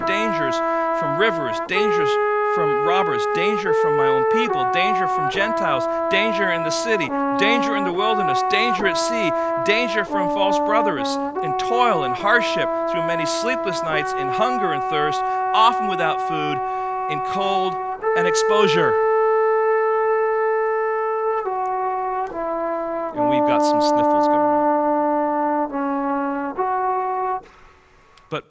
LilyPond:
\new Staff \with { instrumentName = "trombone" } { \time 4/4 \tempo 4 = 70 e'2 gis'2~ | gis'16 a'4 fis'4 e'4.~ e'16~ | e'16 cis'4 fis'4 e'4. d'16~ | d'8. cis'8 fis'4 e'4.~ e'16~ |
e'16 fis'2.~ fis'8.~ | fis'4 a'2.~ | a'4 fis'4 e'4 d'4~ | d'2 cis'4 fis'4 | }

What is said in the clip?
dangers from rivers, dangers from robbers, danger from my own people, danger from Gentiles, danger in the city, danger in the wilderness, danger at sea, danger from false brothers, in toil and hardship, through many sleepless nights, in hunger and thirst, often without food, in cold and exposure. And we've got some sniffles going on. But